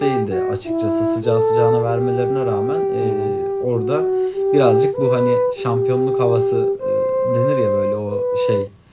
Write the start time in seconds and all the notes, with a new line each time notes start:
0.00 G4
0.30 F#4
0.64 E4
1.23 A4
1.84 G4
3.71 F#4
4.32 G4
4.93 B4
5.55 G4
6.79 C5
8.07 B4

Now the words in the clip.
değildi açıkçası sıcağı sıcağına vermelerine rağmen e, orada birazcık bu hani şampiyonluk havası e, denir ya böyle o şey